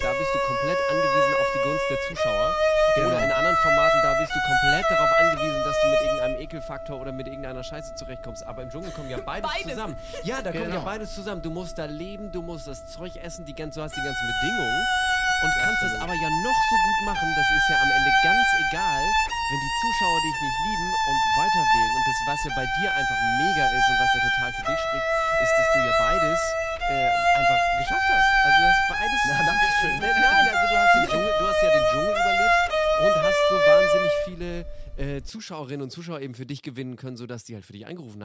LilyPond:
\new Staff \with { instrumentName = "violin" } { \time 4/4 \tempo 4 = 56 cis''2 dis''4 e''4 | fis''8 e''8 dis''4 e''2~ | e''1~ | e''4 fis''2 a''4 |
g''4. a''8 ais''4 a''4~ | a''4 g''2 e''4~ | e''4 f''4 g''4 gis''4 | g''8 f''8 dis''4 f''8 dis''8 d''4 | }